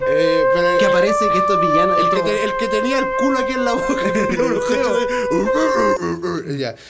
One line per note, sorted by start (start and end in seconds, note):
0.00 1.06 C5
1.06 2.15 D5
2.15 4.33 C5
4.35 5.44 B4
5.44 5.97 C5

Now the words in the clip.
Eh, pero Que aparece que estos villanos. el, que estos- te- el que tenía el culo aquí en la boca. Ya.